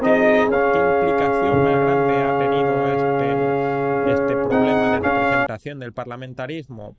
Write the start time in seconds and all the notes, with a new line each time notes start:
0.00 C4 D#4 G#4 D#5
0.47 C#4 F5
1.52 C#3
4.03 C#4
4.49 C4 D#4 F#5
5.00 C#4 F5